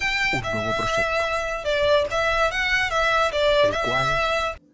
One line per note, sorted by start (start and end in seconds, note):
0.00 0.41 G5
0.43 1.64 E5
1.64 2.05 D5
2.10 2.51 E5
2.51 2.90 F#5
2.90 3.31 E5
3.31 3.71 D5
3.71 4.54 E5